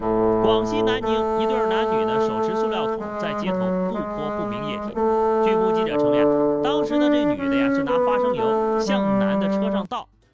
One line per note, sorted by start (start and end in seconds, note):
0.00 0.98 A2
1.01 2.98 A3
2.98 3.44 G#3
3.44 3.92 F#3
3.92 4.90 G#3
4.94 5.89 A3
5.89 6.87 D3
6.88 7.36 D4
7.36 7.85 C#4
7.85 8.34 B3
8.36 8.85 A3
8.85 9.83 G3